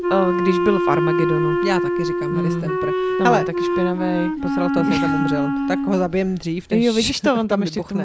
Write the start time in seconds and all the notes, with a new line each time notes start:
0.00 F4
2.64 F#4
3.50 F4
3.93 D#4
4.36 C#4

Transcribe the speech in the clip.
když byl v Armagedonu. já taky říkám Harry Hmm. Stemper. Tam Hele. je taky špinavý. Posral to asi tam umřel. Tak ho zabijem dřív, než Jo, vidíš to, on tam ještě k vybuchne.